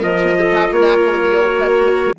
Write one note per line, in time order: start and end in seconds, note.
0.00 0.71 F3
0.00 1.43 F4
0.00 0.36 A#4
0.00 0.73 D#5
0.38 0.73 A4
0.71 2.13 A#3
0.71 2.13 A#4
0.71 2.13 C#5
1.44 2.13 F#4